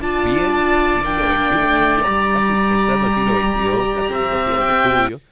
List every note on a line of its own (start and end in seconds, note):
0.00 1.00 D4
0.00 1.02 F4
0.00 4.09 D5
0.00 1.03 A5
1.00 1.51 A#3
1.00 2.04 D4
1.00 2.03 G5
1.54 2.05 A3
2.03 4.09 G3
2.03 5.09 G4
2.03 4.57 A#5
4.09 5.09 C4
4.09 5.09 E5
4.60 5.09 G5